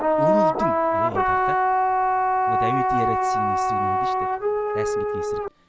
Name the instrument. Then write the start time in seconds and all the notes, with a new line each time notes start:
trombone
0.00 D#4
0.57 E4
1.15 F#4
4.40 G#4